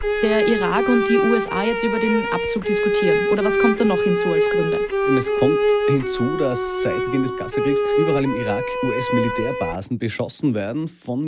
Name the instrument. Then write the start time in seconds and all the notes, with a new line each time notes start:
violin
0.01 G#4
0.72 G4
1.46 A#4
2.63 G#4
3.39 G4
3.76 G#4
4.90 G4
5.24 G#4
6.02 F#4
7.51 G#4
8.24 B4